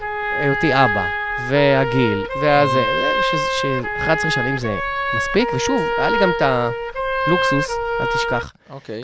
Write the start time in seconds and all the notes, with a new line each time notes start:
0.00 G#4
1.53 A#4
2.29 C5
3.82 G#4
4.63 C#5
5.38 A#4
6.94 C5
7.68 A#4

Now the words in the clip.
היותי אבא, והגיל, והזה, זה ש- ש-11 שנים זה מספיק, ושוב, היה לי גם את הלוקסוס, אל תשכח, אוקיי.